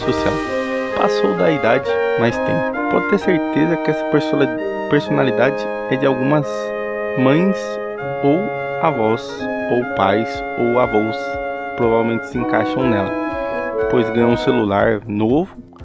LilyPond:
<<
  \new Staff \with { instrumentName = "trumpet" } { \time 4/4 \tempo 4 = 131 dis''2. f''4 | g''4 gis''4 f''4 g''4~ | g''2 ais''4 gis''4~ | gis''2 dis''2~ |
dis''4. f''2~ f''8~ | f''16 ais'16 gis''4 f''2~ f''8~ | f''2. fis''4 | gis''2 fis''2 | }
  \new Staff \with { instrumentName = "horn" } { \time 4/4 ais'4 c''2 cis''4~ | cis''4 c''4 ais'2~ | ais'2. c''4~ | c''1~ |
c''4. cis''2~ cis''8~ | cis''8 dis''4 cis''2~ cis''8~ | cis''2. b'4~ | b'4 cis''2 b'8 a'8 | }
  \new Staff \with { instrumentName = "trombone" } { \time 4/4 g'2 gis'2 | ais'4 dis'4 f'4 dis'4~ | dis'1~ | dis'2 gis'2~ |
gis'1~ | gis'1~ | gis'2. fis'4 | e'2. dis'4 | }
  \new Staff \with { instrumentName = "tuba" } { \time 4/4 dis'4 c'4 gis4 cis'4 | ais4 c'4 d'4 dis'4~ | dis'2 g4 gis4~ | gis1~ |
gis4. cis2 cis'8~ | cis'8 c'4 cis'2~ cis'8~ | cis'2. dis'4 | e'8 dis'8 cis'8 b8 a4 b4 | }
>>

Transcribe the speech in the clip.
social. Passou da idade, mas tem. Pode ter certeza que essa personalidade é de algumas mães ou avós ou pais ou avós provavelmente se encaixam nela, pois ganham um celular novo